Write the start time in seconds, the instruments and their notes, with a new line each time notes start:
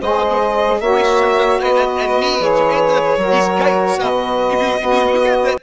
0.00 bassoon G#3, saxophone G#4 C5, violin D#5
0.80 bassoon A#3, saxophone F#4 C#5, violin E5
1.59 bassoon B3, saxophone B4, violin D#5
2.39 bassoon E3, saxophone G#4, violin C#5
3.17 bassoon F#3, saxophone F#4 A#4
3.99 bassoon B2, saxophone B4, violin D#5
4.79 saxophone B3 F#4, bassoon B3